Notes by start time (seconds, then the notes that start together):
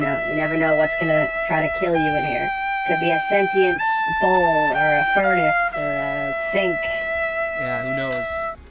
0.00 E5
1.93 G5
3.78 A5
4.74 G5
5.23 F5
5.72 E5